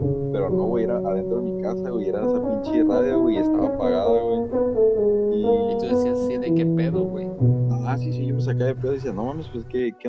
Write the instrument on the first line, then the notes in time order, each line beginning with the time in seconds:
tuba
0.00 C#3
0.49 F#3
2.21 B3
2.43 C#4
2.66 D#4
2.90 B3
3.11 E4
3.35 D#4
3.61 C#4
3.81 B3
4.03 A#3
4.52 B3
4.74 A3
4.96 G#3
5.43 A#3
5.88 B3
6.46 E3
6.92 F#3
7.40 B2